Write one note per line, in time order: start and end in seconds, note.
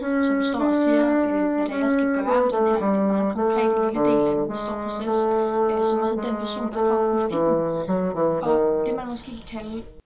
0.00 0.56 C#4
0.58 1.69 D4
1.69 2.24 C#4
2.24 2.51 B3
2.51 2.79 A3
2.79 3.35 G3
3.35 3.91 A3
3.93 4.48 D3
4.48 5.03 G#3
5.05 6.15 A3
6.15 6.71 G#3
6.73 7.29 A3
7.29 7.85 E3
7.87 8.13 F#3
8.13 8.41 E3
8.43 8.99 D#3